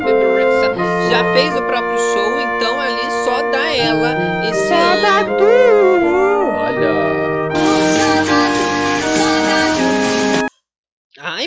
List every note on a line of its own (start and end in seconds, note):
0.00 0.75 A3
0.00 0.76 C4
0.00 0.76 C5
0.00 0.75 F5
0.75 1.49 F3
0.75 3.77 F4
0.75 1.51 A4
0.75 1.51 D#5
1.49 3.74 A#3
1.49 5.26 A#4
1.49 3.76 D5
3.77 4.15 D#3
3.77 6.01 D#4
3.77 4.51 G5
4.15 4.52 F3
4.51 5.25 G3
4.51 5.26 D#5
5.25 6.00 G#3
5.25 6.01 C5
5.25 6.39 F5
6.00 6.75 A#3
6.00 6.75 D4
6.00 9.75 A#4
6.40 7.49 D#5
6.75 7.51 D#3
6.75 7.50 G4
7.49 8.26 D#4
7.49 8.27 D#4
7.49 8.24 G5
8.26 9.01 D4
8.26 9.00 F4
8.26 9.01 G#5
9.00 10.48 D#4
9.00 9.76 D#4
9.00 9.76 F#5
9.75 10.48 C4
9.75 10.48 G#4
9.75 10.48 G#5